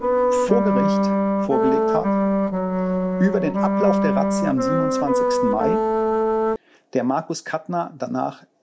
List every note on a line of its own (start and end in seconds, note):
0.00 0.48 B3
0.48 1.48 G3
1.48 1.99 A3
2.02 2.51 G3
2.51 3.52 F#3
3.53 4.54 G3
4.55 5.05 C4
5.05 5.56 B3
5.58 6.56 A3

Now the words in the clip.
vor Gericht vorgelegt hat, über den Ablauf der Razzia am 27. Mai, der Markus Kattner danach